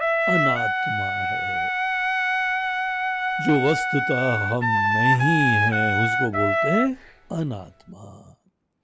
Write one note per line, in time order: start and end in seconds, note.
0.00 0.55 E5
0.55 4.59 F#5
4.60 5.18 A5
5.18 5.71 G#5
5.71 6.29 F#5
6.33 6.90 E5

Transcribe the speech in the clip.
अनात्मा है। जो वस्तुतः हम नहीं हैं, उसको बोलते हैं अनात्मा।